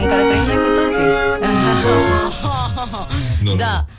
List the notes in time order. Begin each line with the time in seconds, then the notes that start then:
0.00 A#3 C#4 A#4 F#5
0.46 C4 D#4 G#4 D#5
0.92 C#4 F5
1.39 G#3 C4 D#5
1.61 F#4
1.81 A#3 C#4 F4 C#5
2.07 G#3 F4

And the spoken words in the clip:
în care trăim noi cu toții. Nu, nu, da.